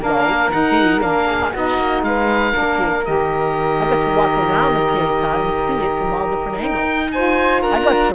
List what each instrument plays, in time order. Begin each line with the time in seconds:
0.00 cello A#3, saxophone D4, flute A#4, oboe F5
0.51 saxophone D#4, cello D#4, oboe F#5
0.99 cello A#3, saxophone D4, oboe F5
1.26 flute G#4
1.52 cello B3, saxophone D#4, flute F#4, oboe D#5
1.77 cello A#3
2.02 cello G#3, flute B4, oboe F5
2.52 cello A#3, saxophone D4, flute A#4
3.05 cello D#3, saxophone G4, oboe D#5
6.58 saxophone D#4, cello D#4, oboe G5
7.11 saxophone F4, flute C5, oboe G#5
7.61 cello D4, flute A#4, oboe A#5